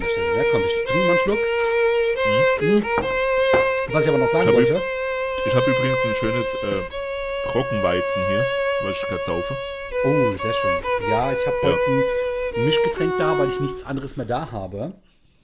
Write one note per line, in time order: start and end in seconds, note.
0.00 0.85 A#4
0.85 1.28 C5
1.31 2.15 A#4
2.15 2.58 C5
2.59 2.81 G#4
2.82 3.01 A#4
3.01 3.87 C5
3.89 4.74 A#4
4.74 6.89 C5
6.90 9.91 C#5
9.91 10.34 B4
10.38 10.81 C#5
10.83 11.00 B4
11.00 11.22 A#4
11.22 12.52 B4
12.52 12.95 A#4
12.96 13.82 F#4